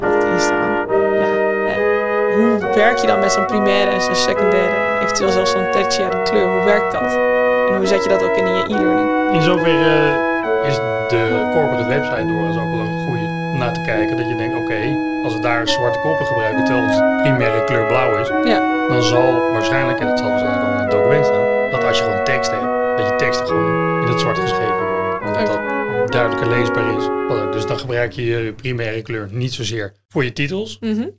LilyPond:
<<
  \new Staff \with { instrumentName = "trumpet" } { \time 4/4 \tempo 4 = 69 ais'4 dis''2 fis''8 e''8 | dis''4 e''4 cis''4 e''4 | dis''4 e''4 fis''4 gis''4 | fis''2 gis''2~ |
gis''2 a''4 gis''8 fis''8 | e''4 fis''4 gis''4 fis''4 | e''2 dis''4 cis''4~ | cis''4 b'4 ais'4 gis'4 | }
  \new Staff \with { instrumentName = "horn" } { \time 4/4 f'4 ais'4 b'4 cis''4 | b'2 cis''4 ais'4 | b'4 ais'4 b'2 | cis''4 b'2.~ |
b'2 cis''4 dis''4 | cis''4. b'4 cis''8 dis''4~ | dis''4 cis''4 b'2 | ais'4 gis'4 fis'2 | }
  \new Staff \with { instrumentName = "trombone" } { \time 4/4 d'4 dis'4 gis'4 fis'4~ | fis'4 gis'4 fis'2~ | fis'4 e'4 fis'4 e'4~ | e'4 dis'4 e'2~ |
e'2. dis'4 | gis'4 fis'4 e'4 dis'8 cis'8 | b4 fis'2 gis'4 | fis'8 e'8 dis'8 cis'16 b16 cis'2 | }
  \new Staff \with { instrumentName = "tuba" } { \time 4/4 gis4 g4 gis4 ais4 | b4 gis4 ais4 fis4 | b4 cis'4 dis'4 e'4 | a4 b4 e2 |
e'4 dis'4 cis'4 c'4 | cis'4 dis'4 e'4 b4 | gis4 ais4 b4 e4 | fis4 gis4 ais8 b8 cis'4 | }
>>